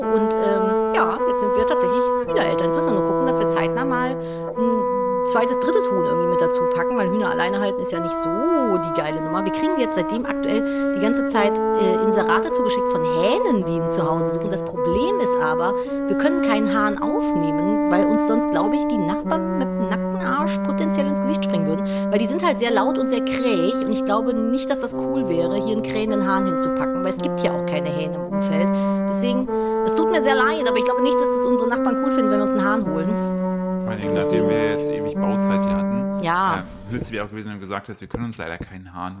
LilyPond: \new Staff \with { instrumentName = "bassoon" } { \time 4/4 \tempo 4 = 53 a4 b4 e2 | b2. e'4 | dis'4 cis'4 a4 b4 | e4 b4 cis'4 d'4~ |
d'4 fis4 g2 | c'2 c4 c'4 | f4 g4 a4 b4 | c'4 fis4 d4 g4 | }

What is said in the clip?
Und ähm, ja, jetzt sind wir tatsächlich Hühnereltern. Jetzt müssen wir nur gucken, dass wir zeitnah mal ein zweites, drittes Huhn irgendwie mit dazu packen, weil Hühner alleine halten ist ja nicht so die geile Nummer. Wir kriegen jetzt seitdem aktuell die ganze Zeit äh, Inserate zugeschickt von Hähnen, die ein Zuhause suchen. Das Problem ist aber, wir können keinen Hahn aufnehmen, weil uns sonst, glaube ich, die Nachbarn mit dem nackten Arsch potenziell ins Gesicht springen würden, weil die sind halt sehr laut und sehr krähig und ich glaube nicht, dass das cool wäre, hier einen krähenden Hahn hinzupacken, weil es gibt hier auch keine Hähne im Umfeld. Deswegen, es tut mir sehr leid, aber ich glaube nicht, dass das unsere Nachbarn cool finden, wenn wir uns einen Hahn holen. Vor allen Dingen, Deswegen- nachdem wir jetzt ewig Bauzeit hier hatten. Ja. Ähm, Blitz wäre auch gewesen, wenn du gesagt hast, wir können uns leider keinen Hahn